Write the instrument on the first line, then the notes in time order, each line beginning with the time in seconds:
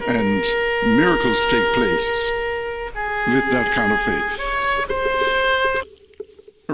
oboe
0.00 A#4
2.95 G#4
4.38 C#5
4.88 C5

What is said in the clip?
and miracles take place with that kind of faith. I